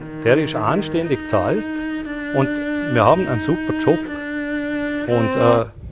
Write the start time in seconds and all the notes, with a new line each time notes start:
0.00 D#3
1.03 D#4
2.04 D4
3.03 D#4
4.06 D4
5.09 C4